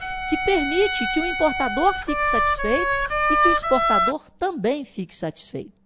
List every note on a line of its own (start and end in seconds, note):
0.00 2.05 F#5
2.07 2.57 D5
2.57 3.08 C#5
3.09 3.60 D5
3.62 4.12 E5